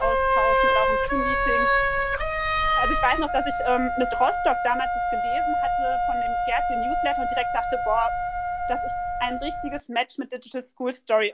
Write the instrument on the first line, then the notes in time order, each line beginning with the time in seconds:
oboe
0.00 C5
1.08 C#5
2.19 D#5
3.26 F5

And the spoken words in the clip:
austauschen oder auch im Teammeeting. Also ich weiß noch, dass ich ähm, mit Rostock damals das gelesen hatte von dem Gerd, den Newsletter und direkt dachte, boah, das ist ein richtiges Match mit Digital School Story.